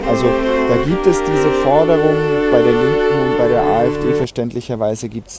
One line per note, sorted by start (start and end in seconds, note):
0.00 0.85 A3
0.00 0.86 C4
0.00 0.44 G4
0.00 0.86 C5
0.45 0.87 F#4
0.88 1.31 A#3
0.88 4.24 D4
0.88 1.69 G4
0.88 1.72 A#4
1.32 1.71 C4
1.69 3.40 D4
1.69 4.23 F#4
1.69 4.24 A4
3.40 4.24 D3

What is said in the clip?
Also da gibt es diese Forderungen, bei der Linken und bei der AfD verständlicherweise gibt es